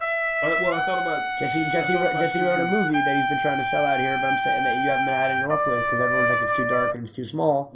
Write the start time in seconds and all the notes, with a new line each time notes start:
0.00 E5
0.72 F#5
2.93 G5
5.49 D5